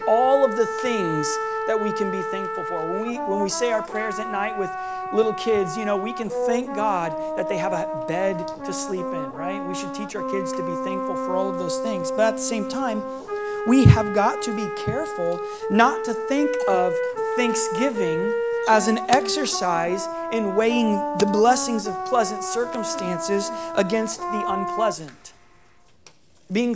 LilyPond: \new Staff \with { instrumentName = "trombone" } { \time 4/4 \tempo 4 = 77 a'1 | d'8 e'8 fis'2. | b8 cis'8 dis'2 cis'8 c'8 | cis'4 c'2.~ |
c'4 gis'2. | a'4 b'4 a'4 ais'4 | fis'8 g'8 fis'8 e'4 d'4 cis'8 | fis'4 e'2 f'4 | }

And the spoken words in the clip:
all of the things that we can be thankful for. When we when we say our prayers at night with little kids, you know, we can thank God that they have a bed to sleep in, right? We should teach our kids to be thankful for all of those things. But at the same time, we have got to be careful not to think of Thanksgiving as an exercise in weighing the blessings of pleasant circumstances against the unpleasant. Being